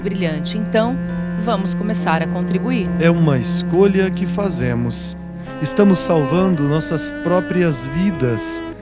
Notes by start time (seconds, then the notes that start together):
0.00 F3
5.45 C4
6.54 D4
7.64 E4